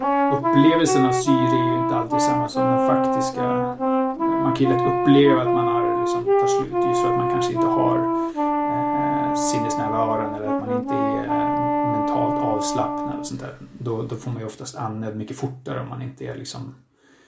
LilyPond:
\new Staff \with { instrumentName = "saxophone" } { \time 4/4 \tempo 4 = 144 cis'4 e'4 fis'4 e'4~ | e'4 d'4 c'2 | b4 c'4 e'4 f'4~ | f'8 e'8 f'2 g'4 |
f'2 e'2 | d'1~ | d'4 cis'8 b8 cis'4 d'4~ | d'1 | }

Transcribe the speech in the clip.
upplevelsen av syre är ju inte alltid samma som den faktiska. Man kan ju lätt uppleva att man har, liksom, tar slut just för att man kanske inte har eh, sinnesnärvaron eller att man inte är mentalt avslappnad och sånt där. Då, då får man ju oftast andnöd mycket fortare om man inte är liksom